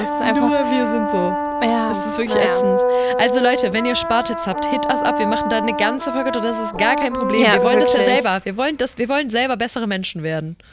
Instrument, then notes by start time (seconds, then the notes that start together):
trombone
0.00 D4
2.27 B3
3.75 E4
4.53 D4
5.99 E4
6.76 D4
7.09 C4
7.50 B3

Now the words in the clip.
Es ist einfach, Nur wir sind so. Ja, Das ist wirklich naja. ätzend. Also Leute, wenn ihr Spartipps habt, hit us ab. Wir machen da eine ganze Folge drüber. Das ist gar kein Problem. Ja, wir wollen das ja wirklich. selber. Wir wollen, das, wir wollen selber bessere Menschen werden.